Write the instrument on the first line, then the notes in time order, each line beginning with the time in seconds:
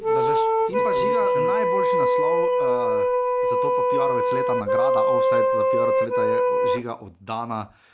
saxophone
0.00 A4
0.70 B4
4.65 C5
6.07 B4